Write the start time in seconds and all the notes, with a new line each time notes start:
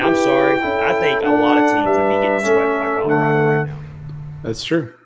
0.00 E4 G4 B4 G5
0.61 C#4 E4 A4
1.22 D4 F#5
1.83 G3 B4 E5
2.42 A3 C#4 A4
3.03 D3 A3 F#5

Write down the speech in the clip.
I'm sorry, I think a lot of teams would be getting swept by Colorado right now, That's true.